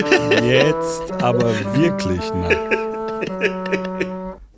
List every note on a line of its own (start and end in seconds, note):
0.00 0.53 D3
0.53 1.08 E3
1.08 1.62 F#3
1.62 2.15 G3
2.15 3.24 A3
3.27 4.36 F#3